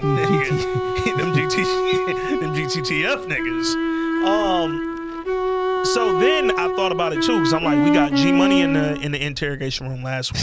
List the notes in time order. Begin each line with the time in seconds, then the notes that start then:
0.00 G4
0.47 F#4
3.36 E4
5.24 F#4
7.13 E4
7.63 D4
8.10 C#4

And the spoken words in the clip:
Nigga. them GT them GTTF niggas. Um so then I thought about it too, because I'm like, we got G Money in the in the interrogation room last week.